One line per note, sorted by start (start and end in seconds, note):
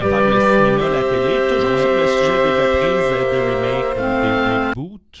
0.00 0.79 G3
0.00 3.96 G4
0.00 0.80 B4
0.00 0.79 D5
0.80 3.17 C4
0.80 4.74 C5
0.80 3.95 E5
3.17 3.96 A#3
3.96 4.74 A3
3.96 4.74 C4
3.96 4.74 F5